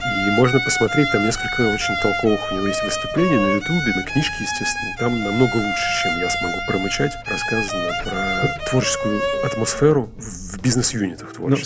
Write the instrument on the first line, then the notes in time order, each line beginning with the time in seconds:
violin
0.00 F5
0.44 F#5
0.87 F5
1.35 F#5
1.80 F5
2.25 D#5
3.16 C#5
3.60 F#5
4.07 G#5
4.96 F5
7.25 G#5
7.68 D#5
7.89 F5
8.04 F#5
8.13 F5
8.59 D#5
8.82 C#5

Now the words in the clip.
И можно посмотреть, там несколько очень толковых у него есть выступлений на Ютубе, на книжке, естественно. Там намного лучше, чем я смогу промычать, рассказано про творческую атмосферу в бизнес-юните юнитах творческих.